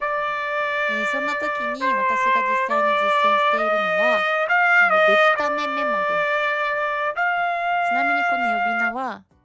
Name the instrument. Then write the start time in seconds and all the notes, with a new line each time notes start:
trumpet
0.00 D5
1.80 C5
2.69 D5
3.57 D#5
4.49 F5
4.90 D#5
5.36 D5
7.16 F5